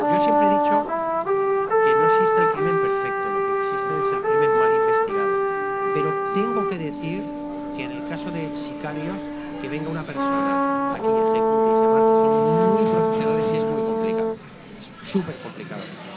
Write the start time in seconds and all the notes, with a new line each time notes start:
0.00 D4
0.87 E4
1.25 G4
1.69 A4
2.56 G4
4.23 A4
5.08 G4
6.75 D4
10.13 C#4
10.99 A3